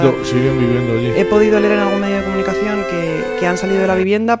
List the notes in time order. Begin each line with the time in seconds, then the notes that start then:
0.00 C3 E4 G4 C5
1.02 C4 F4 A4
1.51 B4 D5
2.01 G4 C5 E5
3.05 B3 A4 F#5
3.56 A3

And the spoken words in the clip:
viviendo, siguen viviendo allí. He podido leer en algún medio de comunicación que, que han salido de la vivienda,